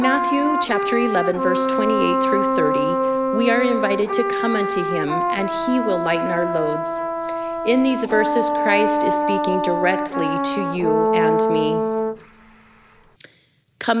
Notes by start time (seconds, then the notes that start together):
0.00 F4
0.69 G4
1.35 C4
4.08 G4
5.08 F4
5.38 E4
8.10 D4
10.10 C#4
10.81 A3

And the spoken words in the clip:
Matthew chapter 11, verse 28 through 30, we are invited to come unto him, and he will lighten our loads. In these verses, Christ is speaking directly to you and me. Come